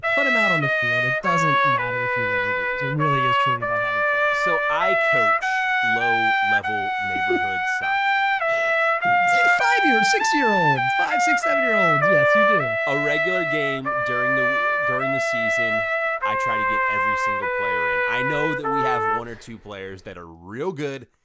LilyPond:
\new Staff \with { instrumentName = "trumpet" } { \time 4/4 \tempo 4 = 100 e''4 dis''4 cis''4 b'4~ | b'4 cis''4 d''2 | e''4 fis''4 g''4 fis''4~ | fis''4 g''4 e''4 f''4 |
g''4 a''4 g''8 f''8 e''4 | d''4 e''2 d''4~ | d''4 e''2 c''4~ | c''4 b'2 a'4 | }